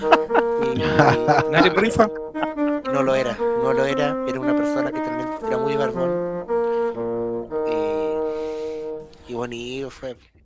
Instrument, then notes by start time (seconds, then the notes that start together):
bassoon
0.00 D#3
0.28 A#3
0.75 D#3
2.33 D#4
2.55 D4
2.83 C4
3.09 G#3
3.37 A#3
3.87 C4
4.40 D4
4.91 D#4
5.41 A3
5.93 F3
6.47 A#3
6.93 A#2
7.49 D#3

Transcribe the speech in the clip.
Y ¿Nadie rifa? no lo era, no lo era, era una persona que también era muy barbón. Y, y bonito fue.